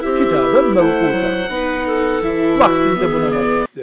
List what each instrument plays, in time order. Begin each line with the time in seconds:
0.00 bassoon C4, viola E4, clarinet G4, oboe E5
0.39 bassoon B3
0.76 bassoon A3, clarinet C5, oboe F#5
1.11 bassoon F#3
1.48 bassoon B3, viola D#4, clarinet B4
1.86 clarinet A4
2.21 bassoon E3, viola E4, oboe E5
2.60 clarinet F#4
2.95 viola B3, clarinet G#4
3.31 oboe D5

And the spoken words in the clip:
kitaben mevkuta buyuruyor. Vaktinde bu namazı size